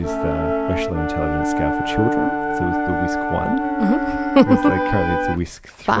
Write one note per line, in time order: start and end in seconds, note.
0.00 0.90 A3
0.00 0.89 C#4
0.00 4.47 A4
0.00 0.90 E5
0.89 5.36 D4
0.89 1.79 D4
0.89 4.46 F#5
1.79 2.68 D3
2.70 3.58 D4
3.58 4.43 C#4
4.43 5.33 B3
4.43 5.37 B4
4.43 5.35 G5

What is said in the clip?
is the Wechsler Intelligence Scale for Children. So, it was the WISC 1. hmm Whereas, like, currently it's a WISC 3.